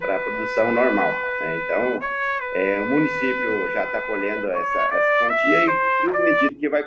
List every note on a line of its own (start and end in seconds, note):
0.01 2.00 B4
2.00 2.40 C#5
2.40 4.50 B4
4.53 4.90 C#5
4.90 5.29 D5
5.29 5.67 E5
5.67 6.07 C5
6.13 6.49 D5